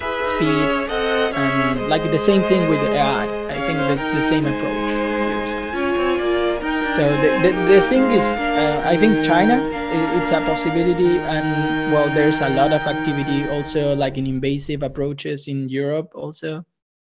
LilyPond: <<
  \new Staff \with { instrumentName = "violin" } { \time 4/4 \tempo 4 = 136 e''2 fis''4 e''4 | dis''1 | f''4 g''4 gis''2~ | gis''2. g''4 |
gis''4 g''4 f''2 | g''2 f''2~ | f''4 g''2.~ | g''1 | }
  \new Staff \with { instrumentName = "violin" } { \time 4/4 b'4 cis''4 dis''4 cis''4 | c''1 | cis''8 c''8 ais'4 c''2~ | c''4 cis''4 d''4 ais'4 |
c''4 g'4 c''4 ais'4~ | ais'1~ | ais'1~ | ais'1 | }
  \new Staff \with { instrumentName = "viola" } { \time 4/4 gis'2 a'4 gis'4~ | gis'1~ | gis'4 dis'2.~ | dis'4 f'2 dis'4~ |
dis'2. d'4 | dis'2 d'2~ | d'4 dis'2.~ | dis'1 | }
  \new Staff \with { instrumentName = "cello" } { \time 4/4 e'8 dis'8 cis'4 c'4 cis'4 | gis1 | cis'4 dis'4 gis2~ | gis4 cis'8 c'8 ais4 dis'8 d'8 |
c'4 ais4 gis4 ais4 | dis2 ais2~ | ais4 dis2.~ | dis1 | }
>>